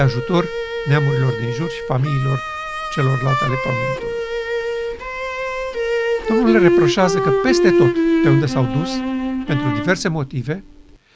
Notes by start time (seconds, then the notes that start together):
0.00 A#4
2.04 D#5
3.28 D5
3.48 C5
3.99 A#4
4.99 C5
5.73 A#4
6.24 A4
6.45 F4
6.98 G4
7.47 F4
7.94 E4
8.46 C4
9.46 D4